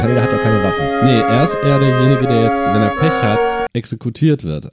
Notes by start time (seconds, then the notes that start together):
0.00 C4 G#4 D#5 G#5
0.76 C#4 F5
1.14 C#5
1.46 G#3 C5 D#5
2.21 C#4 C#5 F5
2.95 C4 A#4 F#5
3.33 A#3